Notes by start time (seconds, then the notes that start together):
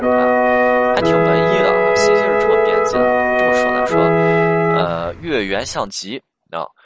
0.00 B3 F#4 B4 D#5
1.00 E3 G#4 E5
1.47 F#3
1.96 G#3
2.43 A3
2.92 B3 F#4 D#5
3.89 E3 G#4 E5